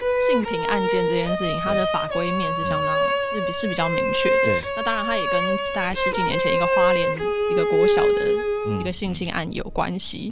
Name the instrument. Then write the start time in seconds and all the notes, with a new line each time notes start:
violin
0.00 B4
0.44 A#4
1.26 D#5
2.10 C#5
3.78 C5
4.62 C#5
5.94 C5
6.12 A#4
6.31 C5
7.18 G#4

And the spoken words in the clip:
性平案件这件事情，它的法规面是相当是比是比较明确的。对，那当然它也跟大概十几年前一个花莲一个国小的一个性侵案有关系。